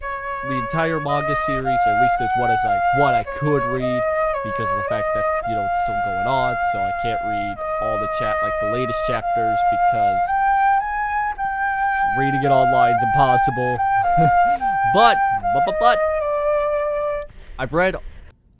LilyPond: \new Staff \with { instrumentName = "flute" } { \time 4/4 \tempo 4 = 111 cis''2 dis''4 f''4 | fis''4 f''4 cis''4 dis''4 | cis''4 dis''4 f''2~ | f''2 dis''2~ |
dis''4 f''2 g''4 | gis''4 g''2 f''4 | g''4 gis''8 g''8 f''4 g''4~ | g''8 f''8 dis''4 d''2 | }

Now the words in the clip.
the entire manga series, at least as what as I what I could read because of the fact that you know it's still going on, so I can't read all the chat like the latest chapters because reading it online is impossible. but but but but I've read